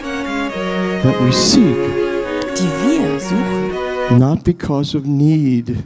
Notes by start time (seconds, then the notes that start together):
0.00 A#3 C#4 C#5 F#5
0.24 G#3 F5
0.49 F#3 A#4 D#5
1.00 G#3 G#4 C5
1.25 F#4
1.48 C#3 F4 G#4 C#5
1.98 C#4
2.23 B3 D#4
2.45 A#3 C#4 F#4
2.97 G#4
3.20 F#3 F#4 A#4
3.69 B3 B4 D#5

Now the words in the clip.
That we seek, die wir suchen. not because of need.